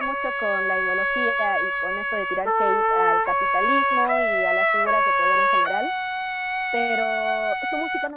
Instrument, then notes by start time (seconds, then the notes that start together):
trumpet
0.00 C#5
2.45 A4
3.25 C#5
4.08 E5
4.86 C#5
5.65 F#5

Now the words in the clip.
mucho con la ideología y con esto de tirar hate al capitalismo y a las figuras de poder en general, pero su música no